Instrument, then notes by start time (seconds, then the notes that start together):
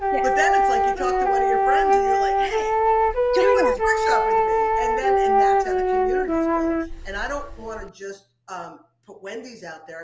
flute
0.00 G4
0.95 F#4
1.25 G4
2.51 A4
3.14 B4
3.78 A4
5.02 G4
5.63 F#4
6.26 E4